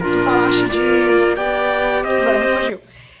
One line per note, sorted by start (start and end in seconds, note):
0.00 0.70 A#2
0.00 0.71 D4
0.00 0.69 F4
0.00 0.67 A#4
0.68 1.37 A#3
0.68 1.35 F4
0.68 1.36 A#4
0.68 1.35 D5
1.35 2.04 B3
1.35 2.70 G4
1.35 2.03 D5
1.35 2.03 G5
2.03 2.70 C4
2.03 2.70 C5
2.03 2.70 D#5